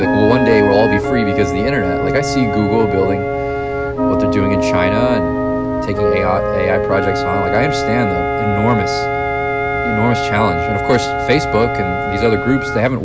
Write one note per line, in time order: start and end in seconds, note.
0.00 0.98 C4
0.00 1.02 D#4
0.00 5.95 G#4
0.00 1.00 G#5
1.03 2.00 C#4
1.03 3.95 C#4
1.03 3.96 F5
2.00 2.98 C#3
2.99 3.96 C#4
3.95 5.90 C4
3.95 5.92 D#4
3.95 6.91 D#5
5.90 6.89 G#3
5.90 12.82 G#4
5.90 6.92 C5
6.90 12.80 C#4
6.90 12.82 C#5
6.90 12.81 F5